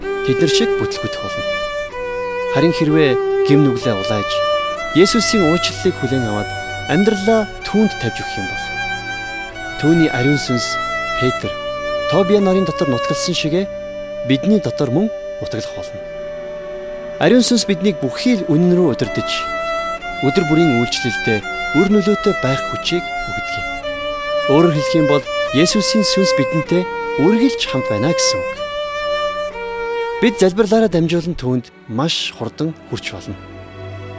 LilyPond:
\new Staff \with { instrumentName = "violin" } { \time 4/4 \tempo 4 = 63 g'4 d''4 b'4 g'4 | d''4 e''4 fis''2 | g''2 fis''4 e''4 | d''4 cis''4 d''2~ |
d''1 | e''4 f''4 g''8 f''8 e''4 | f''4 d''4 c''8 d''16 dis''16 c''4 | ais'4 c''4 d''4 ais'4 | }